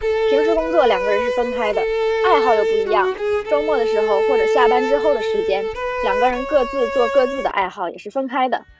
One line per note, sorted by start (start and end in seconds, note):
0.01 0.58 A4
0.58 1.73 B4
1.73 2.86 A4
2.86 3.14 F#4
3.17 3.45 G#4
3.45 5.74 A4
5.74 6.32 B4
6.33 7.49 C#5